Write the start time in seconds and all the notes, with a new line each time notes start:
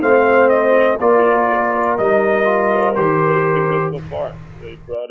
0.00 A3 C4 C5 F5
0.48 D#5
0.99 A#3 F4 A#4 D5
1.97 G3 D#4 D#5
2.44 F4
2.94 D#3 G4 C5